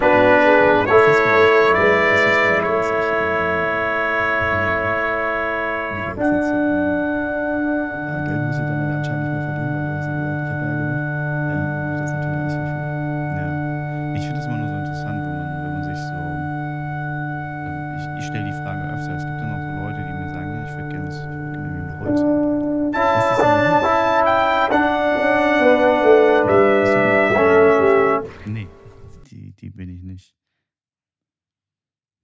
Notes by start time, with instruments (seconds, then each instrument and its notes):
0.00 tuba B3, trombone D4, horn F#4, trumpet B4
0.44 horn G#4
0.85 tuba A3, trombone E4, horn A4, trumpet C#5
1.73 tuba G#3, horn B4, trumpet D5
2.62 tuba A3, horn A4, trumpet C#5
6.17 tuba D4, trombone D4, trumpet F#5
7.93 tuba D3
22.05 tuba D4
22.92 tuba C#4, trombone E4, trumpet A5
23.40 trombone D4
23.83 trombone E4
24.25 trumpet G5
24.70 trombone D4, tuba D4, trumpet F#5
25.15 tuba C#4
25.58 tuba B3, horn B4
26.03 tuba A3
26.47 tuba G3, trumpet E5
27.35 tuba A3, trombone C#4, horn A4
27.78 horn G4